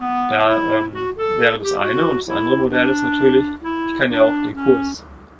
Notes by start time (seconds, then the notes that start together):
0.00 B3
0.45 E4
0.91 F#4
1.15 A4
1.61 G4
1.79 F#4
2.26 E4
2.68 D4
3.60 E4
4.08 D4
4.52 C#4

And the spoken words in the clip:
Da ähm, wäre das eine. Und das andere Modell ist natürlich, ich kann ja auch den Kurs